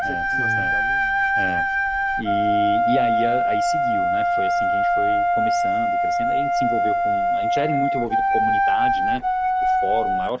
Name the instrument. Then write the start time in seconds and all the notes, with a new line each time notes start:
flute
0.00 G5
2.24 F5
8.08 G5
9.20 F#5